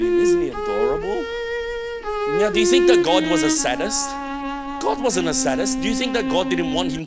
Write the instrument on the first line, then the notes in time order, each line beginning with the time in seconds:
viola
0.00 F4
0.52 G#4
1.01 A#4
2.03 G#4
2.53 F4
3.06 D#4
3.56 C#4
5.10 C4